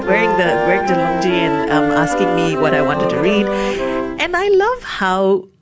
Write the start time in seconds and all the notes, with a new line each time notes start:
0.00 F3 F4 A4 A5
0.42 A#3 D5 G5
0.85 C4 E4 C5
1.06 A#4
1.25 C#4 A4 A5
1.67 D4 F5
2.08 B3 G4
2.51 C4 E5
2.91 F3 A4 D5
3.14 B3
3.23 A3
3.32 G3 B3 G4
3.76 C3 E4 C5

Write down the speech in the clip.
wearing the wearing the longyi and um, asking me what I wanted to read. And I love how